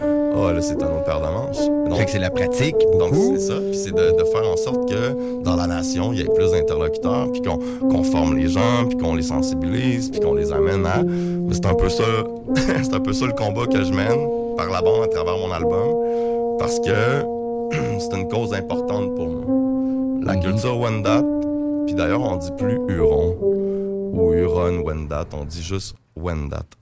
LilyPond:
\new Staff \with { instrumentName = "tuba" } { \time 4/4 \tempo 4 = 77 d'4 cis'4 d'8 cis'8 b8 a8 | g4 a4 b4 c'4 | a4 b4 c'4 b4 | c'4 gis8 g8 f4 ais4 |
c'4 cis'8 c'8 ais4 a4 | ais1 | b4 c'4 cis'4 d'4~ | d'8 cis'8 b8 a8 g4 a4 | }